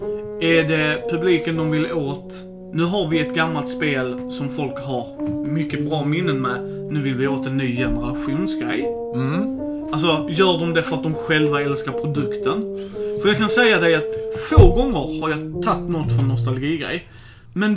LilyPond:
\new Staff \with { instrumentName = "tuba" } { \time 4/4 \tempo 4 = 116 gis4 cis'8 b8 ais4 b4 | fis2 b2~ | b4 cis'4 d'4 d4 | g2 c'4 d'4 |
dis'4 ais4 c'8 d'8 dis'8 d'8 | c'8 b8 c'8 ais8 a4 ais8 gis8 | g4 gis4 a2 | ais4 dis4 f4 ais,4 | }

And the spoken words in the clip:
Är det publiken de vill åt, nu har vi ett gammalt spel som folk har mycket bra minnen med, nu vill vi åt en ny generationsgrej? Mm. Alltså, gör de det för att de själva älskar produkten? För jag kan säga dig att få gånger har jag tagit något från nostalgigrej. Men